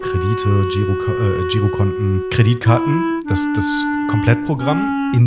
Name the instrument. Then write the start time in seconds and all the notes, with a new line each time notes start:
clarinet
0.00 F#4
2.63 E4
3.22 D4
4.54 C#4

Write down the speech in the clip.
Kredite, Giro, äh, Girokonten, Kreditkarten, das, das Komplettprogramm. In